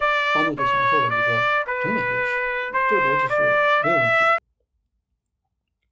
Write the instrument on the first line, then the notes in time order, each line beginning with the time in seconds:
trumpet
0.00 D5
0.57 C#5
1.10 D5
1.66 B4
2.73 C5
3.29 D5
3.83 E5